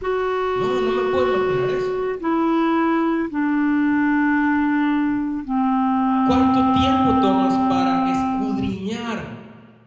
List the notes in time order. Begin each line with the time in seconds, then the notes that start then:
0.01 F#4
2.20 E4
3.30 D4
5.44 C4